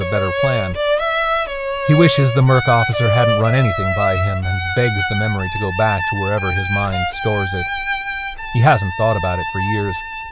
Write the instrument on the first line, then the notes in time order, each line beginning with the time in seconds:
violin
0.00 C#5
0.74 D5
0.99 E5
1.46 C#5
2.46 F#5
2.92 D5
3.44 E5
4.42 F#5
5.39 A5
6.37 G5
6.91 F5
7.12 G5
8.37 A5